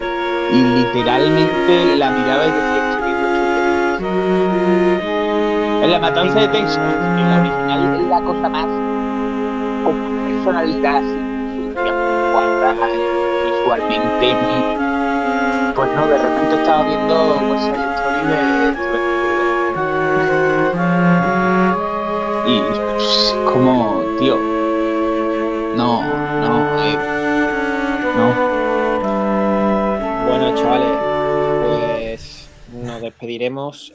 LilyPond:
<<
  \new Staff \with { instrumentName = "clarinet" } { \time 4/4 \tempo 4 = 60 cis''4 dis''4 fis''4 f''4 | dis''2 f''2 | dis''2.~ dis''8. f''16~ | f''8. cis''4 dis''4 f''4 dis''16~ |
dis''4.~ dis''16 f''8 fis''8 gis''4 fis''16~ | fis''8. f''4 dis''2 cis''16~ | cis''2 fis''2~ | fis''4 e''4. d''4. | }
  \new Staff \with { instrumentName = "saxophone" } { \time 4/4 ais'2 gis'2 | ais'4 gis'2.~ | gis'2.~ gis'8. c''16~ | c''8. ais'4 gis'2 g'16~ |
g'8. gis'2 cis''4~ cis''16~ | cis''16 c''8 cis''2 c''4 cis''16~ | cis''2 a'2 | b'2 a'2 | }
  \new Staff \with { instrumentName = "viola" } { \time 4/4 f'4 fis'8 f'8 dis'4 f'4 | fis'8 f'8 dis'4 cis'2 | c'2.~ c'8. f'16~ | f'4.~ f'16 dis'4 cis'8 c'8 ais16~ |
ais8. c'4 cis'4 f'4 fis'16~ | fis'8. gis'2~ gis'8 fis'8 e'16~ | e'2 d'2~ | d'2 cis'4 fis'4 | }
  \new Staff \with { instrumentName = "cello" } { \time 4/4 ais4 dis'8 cis'8 c'4 cis'4 | fis4 gis4 cis8 dis8 f8 cis8 | gis2.~ gis8. a16~ | a8. ais4 c'4 cis'4 dis'16~ |
dis'8. gis4 cis'4 ais4 dis16~ | dis8. f8 fis8 gis2 a16~ | a2 d4 d'8 cis'8 | b8 a8 g4 a4 d4 | }
>>